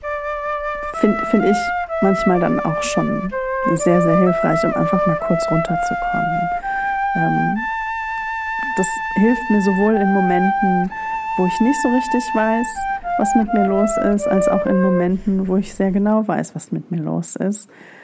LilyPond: \new Staff \with { instrumentName = "flute" } { \time 4/4 \tempo 4 = 127 d''2 e''4 f''4 | e''4 d''2 c''4 | d''4 e''4 d''4 e''4 | f''2 g''2 |
a''1~ | a''4 g''2 a''4~ | a''2. g''8 f''8 | g''8 f''8 e''4 d''4 c''4 | }